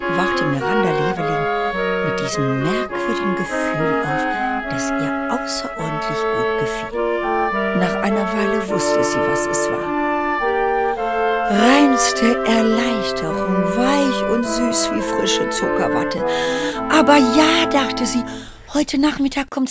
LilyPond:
<<
  \new Staff \with { instrumentName = "flute" } { \time 4/4 \tempo 4 = 104 cis''4 fis''4 f''4 dis''4~ | dis''4 cis''4 dis''4 fis''4 | e''1 | d''8 g''8 e''2 d''4~ |
d''4 a''4 g''4 f''4~ | f''4 e''2 d''4~ | d''4 e''4 c''8 b'8 c''4 | b'4 a'2. | }
  \new Staff \with { instrumentName = "oboe" } { \time 4/4 gis'4 ais'8 c''8 cis''2 | c''4 gis'2.~ | gis'2 cis''2 | d''2 cis''4 a'4~ |
a'4 d''2 c''4 | d''4. c''16 b'16 c''4 b'4~ | b'2 a'2 | gis'4 e'2. | }
  \new Staff \with { instrumentName = "clarinet" } { \time 4/4 f'4 fis'4 gis'4 ais'4 | gis'8 fis'8 f'4 dis'8 cis'8 dis'8 c'8 | cis'2 a'2 | f'4 ais'4 a'8 g'8 f'4~ |
f'2 g'4 a'4 | g'1~ | g'4 e'2 f'8 d'8 | b8 c'16 d'16 c'2. | }
  \new Staff \with { instrumentName = "bassoon" } { \time 4/4 cis'8 c'8 ais4 gis4 fis4 | gis4 cis4 c'8 ais8 c'8 gis8 | cis'2 a2 | ais8 a8 g4 a4 d4~ |
d4 d'4 ais4 a4 | b4 c'4 c4 g4~ | g4 gis4 a4 d4 | e4 a,2. | }
>>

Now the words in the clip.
wachte Miranda Leveling mit diesem merkwürdigen Gefühl auf, das ihr außerordentlich gut gefiel. Nach einer Weile wusste sie, was es war. Reinste Erleichterung, weich und süß wie frische Zuckerwatte. Aber ja, dachte sie, heute Nachmittag kommt